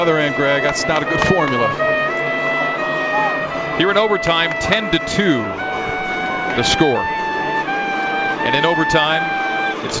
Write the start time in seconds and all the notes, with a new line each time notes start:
0.00 E5
1.05 D#5
1.39 C#5
1.78 D#5
2.09 E5
2.77 D#5
3.50 E5
5.57 F#5
6.60 G5
6.94 A5
7.66 G5
8.38 A5
9.08 G5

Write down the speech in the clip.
other end, Greg, that's not a good formula. Here in overtime, 10 to 2, the score. And in overtime, it's